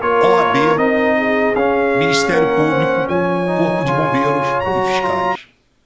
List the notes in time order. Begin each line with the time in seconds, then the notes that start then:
0.00 A#3 F4 A#4 C#5
0.77 C4 D#4 D#5
1.17 G#4
1.55 C#4 F5
2.29 A#3 A#4 F#5
2.69 C5
3.08 F3 C#5 G#5
3.46 D#4
3.82 C#3 F4
4.60 F#3 F#4 A#5
5.02 F4